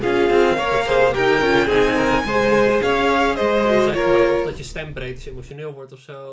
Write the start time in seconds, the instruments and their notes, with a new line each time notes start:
0.00 cello C#4, viola F4, violin G#4 F5
0.29 cello C4
0.56 cello A#3, viola A#4, violin C#5
0.85 viola G#4, violin C5
1.11 cello D#4, viola G4, violin A#4 G5
1.40 cello C#4, viola F4
1.65 cello C4, viola D#4, violin G#4 G#5
1.96 violin A#4
2.24 cello G#3, viola G#4, violin C5
2.81 cello C#4, violin C#5 F5
3.35 cello G#3, violin C5 D#5
3.65 viola F#4
3.92 cello A#3, viola F4, violin A#4 C#5